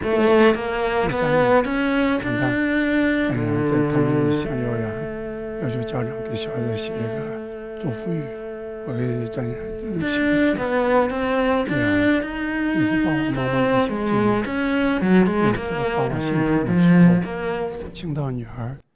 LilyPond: \new Staff \with { instrumentName = "cello" } { \time 4/4 \tempo 4 = 108 a4 ais4 b4 cis'4 | d'2 d2 | a1~ | a1~ |
a2 d'4 b4 | c'4 d'4 dis'2 | c'4 gis4 cis'4 fis8 gis8 | ais4 dis4 f4 ais4 | }